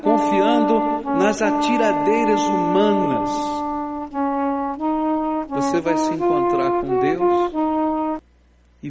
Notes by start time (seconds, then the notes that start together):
0.00 D4
1.01 C#4
1.37 D4
4.08 C#4
4.76 D#4
5.45 C#4
5.82 D#4
6.15 F4
6.84 F#4
7.15 F4
7.50 D#4